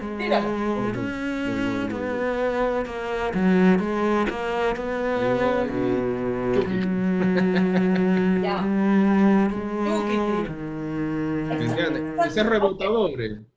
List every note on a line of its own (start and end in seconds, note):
0.00 0.94 G#3
0.94 1.89 C#4
1.90 2.85 B3
2.85 3.33 A#3
3.34 3.79 F#3
3.79 4.26 G#3
4.29 4.76 A#3
4.76 5.68 B3
5.68 6.64 B2
6.66 8.56 F#3
8.59 9.49 G3
9.49 10.45 G#3
10.47 12.38 D#3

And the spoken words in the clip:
tírala. Voy, voy, voy, voy, voy. Ahí voy. Chucutu. ya. Chuquiti. ¿Me entiendes? Esos rebotadores,